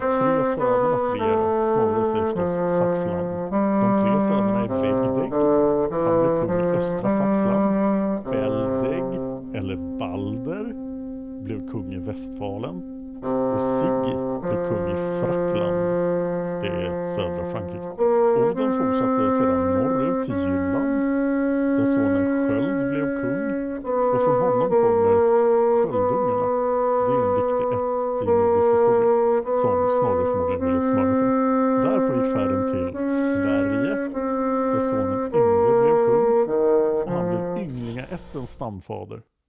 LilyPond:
\new Staff \with { instrumentName = "bassoon" } { \time 4/4 \tempo 4 = 51 c'8 b8 a4 f4 g4 | c8 d8 e8 f8 g4 c4 | c'2.~ c'16 c8.~ | c16 f2. ais8 c'16~ |
c'4~ c'16 cis'2~ cis'8.~ | cis'16 b8. ais4 b2 | ais4 b4 c'2 | cis'4 c'4 ais4 dis8 f8 | }